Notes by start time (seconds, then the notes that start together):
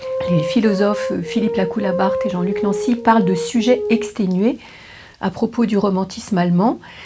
0.00 C5
0.61 C#5
0.88 C5
1.21 A#4
1.76 C5
2.35 G#4
2.94 A#4
3.54 G#4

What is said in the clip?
les philosophes euh, Philippe Lacoue-Labarthe et Jean-Luc Nancy parlent de sujet exténué à propos du romantisme allemand,